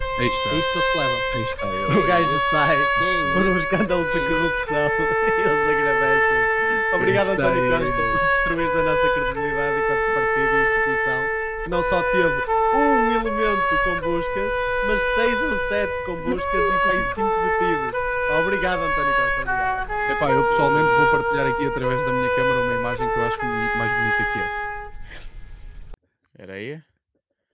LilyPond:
\new Staff \with { instrumentName = "oboe" } { \time 4/4 \tempo 4 = 77 c''2 cis''2~ | cis''4 b'4 a'2~ | a'4. b'8 cis''4 b'4 | a'2. b'4 |
a'4 cis''4 b'2~ | b'4 cis''4 a'4 b'4 | cis''4 fis'8 gis'8 ais'2 | b'4. a'8 gis'2 | }